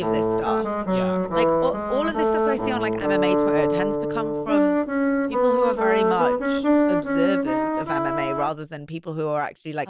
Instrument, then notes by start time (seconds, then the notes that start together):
bassoon
0.00 A2
0.44 A3
0.63 G#3
0.85 F#3
1.29 E3
1.72 G#3
2.13 A3
2.57 A2
2.99 D3
4.46 D4
4.86 C#4
5.31 B3
5.76 A3
6.16 B3
6.39 C#4
6.62 D4
7.03 C#4
7.44 D#4
7.85 E4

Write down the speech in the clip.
of this stuff. Yeah. Like all, all of this stuff that I see on like MMA Twitter tends to come from people who are very much observers of MMA rather than people who are actually like